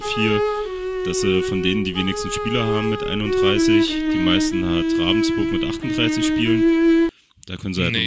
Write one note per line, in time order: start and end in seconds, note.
0.00 0.65 G#4
0.65 1.94 F#4
1.94 3.23 G#4
3.25 3.55 F#4
3.55 3.87 E4
3.88 4.51 D#4
4.51 5.80 E4
5.82 6.45 D#4
6.45 7.09 E4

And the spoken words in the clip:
vier, dass sie von denen die wenigsten Spieler haben mit 31, die meisten hat Ravensburg mit 38 Spielen. Da können sie halt Nee.